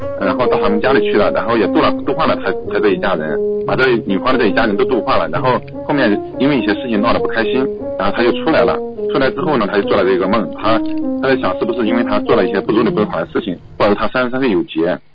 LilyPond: \new Staff \with { instrumentName = "tuba" } { \time 4/4 \tempo 4 = 147 cis'8 c'8 ais4 gis4 cis'4 | c'4 cis'8 c'8 ais8 gis8 fis4 | gis4 cis4 c'8 ais8 c'8 gis8 | cis'4 cis4 cis'8 dis'8 f'8 cis'8 |
dis'8 cis'8 c'8 ais8 gis4 cis'4 | b4 ais4 gis4 fis4 | b4 cis'4 dis'4 c'4 | cis'4 c'4 ais4 dis8 f8 | }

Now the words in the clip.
呃然后到他们家里去了，然后也度了度化了他他这一家人，把这女方的这一家人都度化了，然后后面因为一些事情闹得不开心，然后他就出来了。出来之后呢，他就做了这个梦，他他在想是不是因为他做了一些不如理不法的事情，或者他三十三岁有劫，